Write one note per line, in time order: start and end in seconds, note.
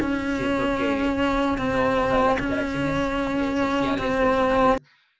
0.00 1.57 C#4
1.57 2.37 C4
2.39 3.98 C#4
3.98 4.78 C4